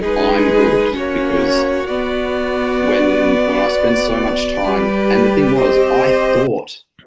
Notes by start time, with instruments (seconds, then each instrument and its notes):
0.00 cello G#3, viola D#4, violin G#4 B4
0.91 viola C#4, violin F#4 C#5
0.97 cello A#3
1.86 cello B3, viola B3, violin D5
4.63 cello G3, viola G4, violin B4
5.56 cello C4, violin C5 D#5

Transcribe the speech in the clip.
I'm good because when when I spent so much time and the thing was I thought